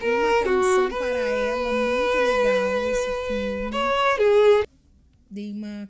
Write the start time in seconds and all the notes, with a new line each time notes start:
0.00 A#4
0.45 F#4
0.90 B4
3.71 C#5
4.18 G#4